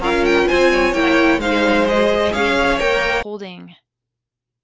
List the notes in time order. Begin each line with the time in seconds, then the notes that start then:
0.00 C#4 F4 A#4 F5
0.25 G5
0.48 C4 C5 G#5
0.73 C#5
0.92 A#3 E4 G5
1.37 G#3 D#4 C5 F5
1.87 G#4 D#5
2.32 C#4 C#5 F5
2.79 A#3 A#4 G5